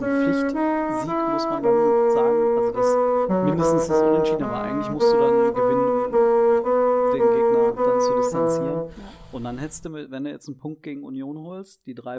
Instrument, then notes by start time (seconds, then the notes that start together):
bassoon
0.00 C#4
0.53 D#4
1.07 E4
1.62 A#3
2.73 B3
3.28 F#3
3.57 E3
3.87 D#3
4.39 G#3
4.98 A#3
5.53 B3
6.11 A#3
6.62 B3
7.17 A#3
7.75 B3
8.31 E3